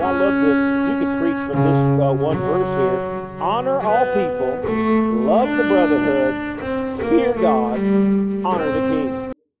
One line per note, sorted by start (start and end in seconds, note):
0.00 1.54 C#4
1.54 2.32 C#3
2.32 3.86 F#3
3.86 4.64 B3
4.67 5.42 A3
5.42 6.58 D4
6.60 6.99 C4
7.02 7.37 A#3
7.37 7.74 A3
7.74 8.52 G3
8.58 9.33 C4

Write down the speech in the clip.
I love this. You could preach from this uh, one verse here. Honor all people, love the brotherhood, fear God, honor the king.